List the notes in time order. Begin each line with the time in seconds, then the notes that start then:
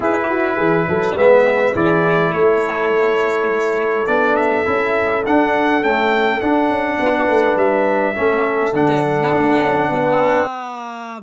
0.00 E4 G#4 B4
0.29 F#4
0.56 E3 G#4
0.88 F#3 A4
1.14 G#3 B3 B4 E5
1.73 E3 E4 G#4 D5
2.33 A3 A4 C#5
4.06 B3 D4 D5
4.35 E5
4.65 C#4 E4
5.25 D4 F#5
5.82 A3 C#4 G5
6.40 D4 F#5
6.69 C#4
6.99 B3 B4
7.28 A3
7.56 G3 E5
8.15 A3 C#4 A4
8.72 D3 D4 F#5
9.31 D4
9.60 C#4
9.89 B3 B4